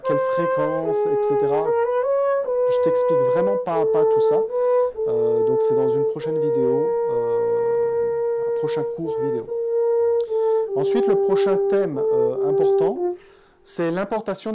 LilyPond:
\new Staff \with { instrumentName = "horn" } { \time 4/4 \tempo 4 = 146 c''2 gis'2 | ais'8 b'8 cis''4 b'2~ | b'4 a'2 b'4 | a'2. ais'4~ |
ais'1~ | ais'2 a'4 ais'4~ | ais'4 a'4 g'2~ | g'4 a'4 g'4. f'8 | }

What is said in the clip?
quelle fréquence, etc. Je t'explique vraiment pas à pas tout ça. Euh, donc c'est dans une prochaine vidéo, euh, un prochain cours vidéo. Ensuite, le prochain thème important, c'est l'importation